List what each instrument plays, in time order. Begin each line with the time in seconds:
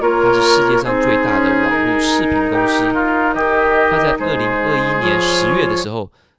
0.00 bassoon A#3, clarinet F4, oboe A#4, flute C#5
0.83 bassoon C4, clarinet D#4, oboe G#4, flute C5
1.25 bassoon C#4
1.69 bassoon D#4, flute A#4
2.52 oboe G4
2.93 oboe F4
3.33 bassoon D#3, oboe G4, flute D#5
4.18 bassoon G#3, oboe G#4, flute C5
4.99 bassoon F3, clarinet F4, flute C#5